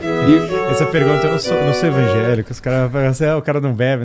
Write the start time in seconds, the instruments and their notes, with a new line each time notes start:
0.00 tuba E3, saxophone B3, clarinet G#4, violin E5
0.47 tuba F#3, saxophone F#4, clarinet A4, violin C#5
0.94 tuba C#3, saxophone G4, clarinet A#4, violin E5
1.43 tuba B3, saxophone F#4, clarinet B4, violin D5
1.90 tuba F#3, clarinet A#4, violin C#5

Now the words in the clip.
E Essa pergunta eu não sou, não sou evangélico. Os caras falam assim, ah, o cara não bebe.